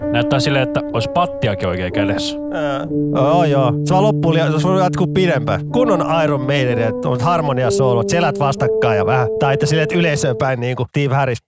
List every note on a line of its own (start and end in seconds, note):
0.00 0.94 D4
0.95 1.90 C#4
1.92 2.86 D4
2.86 5.70 D3
5.70 6.65 D4
6.68 7.62 B3
7.62 8.57 G3
8.57 10.47 A3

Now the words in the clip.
Näyttää silleen, että olisi pattiakin oikein kädessä. Ää. Joo, joo. Se vaan loppuu, liian- jos voi jatkuu pidempään. Kunnon Iron Maiden, että on harmoniasoolot, selät vastakkain ja vähän. Tai että silleen, että yleisöön päin niin kuin Steve Harris.